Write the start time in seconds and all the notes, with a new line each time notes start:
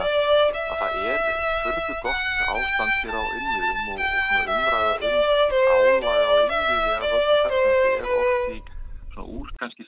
0.00 D5
0.53 E5
2.04 F#5
2.54 G5
3.07 A5
3.97 G5
4.47 E5
5.01 D5
5.50 C5
6.01 D5
6.49 E5
7.01 D5
7.49 C5
8.03 B4